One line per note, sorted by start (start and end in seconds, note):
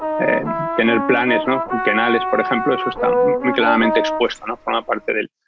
0.00 0.42 D#4
0.46 0.84 E4
0.84 1.26 C#4
1.26 1.45 D#4
1.45 1.66 E4
1.69 2.96 F#4
2.98 3.40 B3
3.40 3.59 C#4
3.59 3.80 D4
3.81 4.24 D#4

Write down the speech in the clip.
eh, tener planes ¿no? quinquenales, por ejemplo, eso está muy claramente expuesto, ¿no? forma parte del,